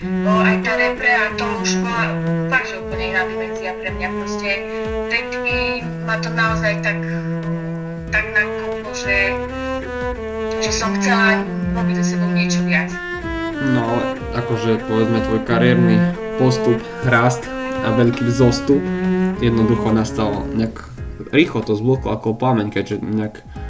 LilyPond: \new Staff \with { instrumentName = "cello" } { \time 4/4 \tempo 4 = 93 fis4 b8 a8 gis8 fis8 e4 | a2 gis4 a4 | b4 e2.~ | e8. a4 b4 c'8 b8 a16~ |
a8. g4 f2~ f16 | f'8 e'8 d'8 c'8 ais4 c'4 | f4 a4 ais4 c'4 | cis'4 fis4 gis4 cis4 | }